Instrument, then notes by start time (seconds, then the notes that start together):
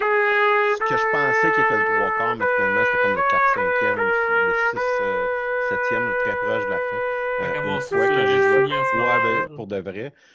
trumpet
0.00 G#4
0.80 A4
2.39 B4
3.16 C#5
3.57 B4
3.97 A#4
4.75 B4
7.91 G4
8.71 C5